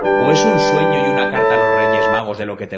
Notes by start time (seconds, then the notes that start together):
0.00 G3 D4 B4 G5
1.34 A3 E4 C#5 A5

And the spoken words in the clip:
¿O es un sueño y una carta a los Reyes Magos de lo que te